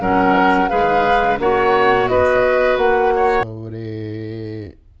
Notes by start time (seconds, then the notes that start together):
0.00 F#3 C#4 A#4 F#5
0.68 G#3 G#4 B4 F5
1.39 A#3 F#4 C#5 F#5
2.07 B3 B4 D#5
2.77 A#3 F#5
3.15 C#5